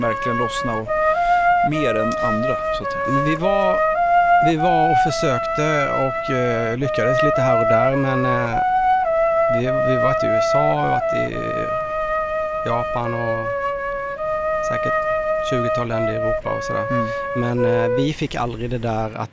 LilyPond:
\new Staff \with { instrumentName = "flute" } { \time 4/4 \tempo 4 = 106 cis''4. dis''8 f''4 dis''4~ | dis''4 cis''4 dis''4 f''4 | fis''4 e''2. | dis''4 e''4 cis''4 fis''4 |
e''4 dis''4 e''4 fis''8 e''8 | dis''2. cis''4~ | cis''4 dis''2. | e''8 dis''8 cis''2 b'4 | }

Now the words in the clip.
verkligen lossnade och mer än andra? Så att säga? Vi var, vi var och försökte och eh, lyckades lite här och där men eh, vi, vi var i USA, vi varit i Japan och säkert 20-tal länder i Europa och sådär. Mm. Men eh, vi fick aldrig det där att